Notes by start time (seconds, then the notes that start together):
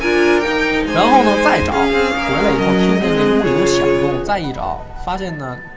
0.00 D4 F4 A#4 G#5
0.40 D#4 G5
0.46 D#4
0.85 G#3 C5 G#5
1.71 C#4 G#4 F5
1.92 C4
2.15 A#3 A#4
2.37 G#3
2.58 F#3 D#5
2.99 G#3 C4 G#4
3.43 C#3 F4 C#5